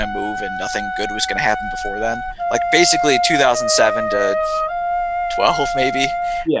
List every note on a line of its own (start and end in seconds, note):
0.00 2.34 F#5
2.38 3.52 F5
3.52 4.67 D#5
4.67 6.44 F5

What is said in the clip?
to move and nothing good was going to happen before then. Like basically 2007 to 12, maybe. yeah.